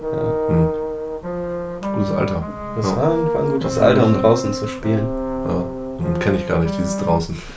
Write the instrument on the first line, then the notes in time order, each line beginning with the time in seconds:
bassoon
0.00 D#3
1.22 F3
1.80 G3
2.39 G#3
3.00 A#3
3.61 C4
4.81 C3
6.01 F3
6.63 G3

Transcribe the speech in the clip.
Ja. Gutes Alter. Das Ja. war, war ein gutes war Alter, um draußen zu spielen. Ja, kenne ich gar nicht, dieses draußen.